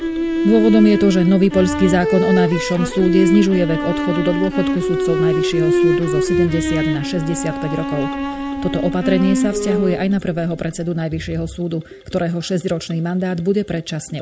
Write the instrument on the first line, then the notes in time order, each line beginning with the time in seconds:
viola
0.00 E4
1.50 D4
2.01 A4
2.51 B4
2.76 B3
2.90 B4
2.98 E4
3.51 D4
4.51 C#4
4.77 F#4
5.52 F4
6.02 F#4
6.26 F4
6.49 D#4
7.00 C#4
9.00 C4
9.49 G#3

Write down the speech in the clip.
Dôvodom je to, že nový poľský zákon o najvyššom súde znižuje vek odchodu do dôchodku sudcov Najvyššieho súdu zo 70 na 65 rokov. Toto opatrenie sa vzťahuje aj na prvého predsedu Najvyššieho súdu, ktorého 6-ročný mandát bude predčasne